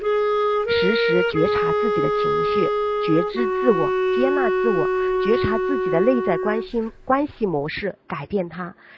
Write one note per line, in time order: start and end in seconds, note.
0.00 0.65 G#4
0.65 1.32 A#4
1.32 3.32 G#4
3.33 6.67 F#4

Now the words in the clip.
时时觉察自己的情绪。觉知自我，接纳自我，觉察自己的内在关心关系模式，改变它。